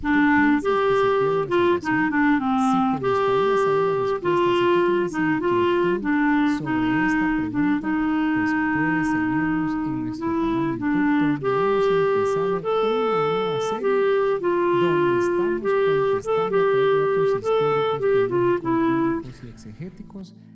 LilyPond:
\new Staff \with { instrumentName = "clarinet" } { \time 4/4 \tempo 4 = 100 d'4 g'4. f'8 dis'8 d'8 | c'4 g'2 f'4~ | f'8 dis'8 f'4 d'4 dis'4~ | dis'8 d'8 dis'2.~ |
dis'4 e'4 d'4 g'4~ | g'4 a'2 g'4 | f'2 g'4 a'8 g'8~ | g'4 a'4 g'8 f'8 e'4 | }